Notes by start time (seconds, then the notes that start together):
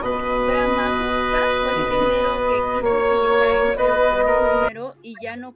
0.00 B2 F#4 B4 D#5
1.88 B3
2.81 A#3 C#5
3.75 B3 B4 D#5
4.26 A#4